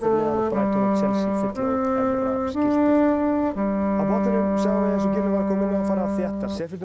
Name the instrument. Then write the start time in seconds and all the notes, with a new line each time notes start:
bassoon
0.00 A3
0.52 G3
1.54 C4
2.53 D4
3.55 G3